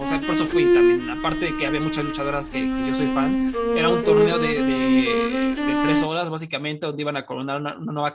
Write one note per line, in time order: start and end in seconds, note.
0.01 0.22 C#4
0.22 0.47 D#4
0.52 0.98 F4
0.98 2.49 D#4
2.52 3.53 C4
3.53 4.03 A#3
4.03 4.29 G#3
4.29 4.54 A#3
4.55 5.05 C4
5.05 5.29 A#3
5.29 5.54 C4
5.56 6.06 D4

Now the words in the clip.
O sea, por eso fui también. Aparte de que había muchas luchadoras que, que yo soy fan, era un torneo de, de, de, tres horas, básicamente, donde iban a coronar una, nueva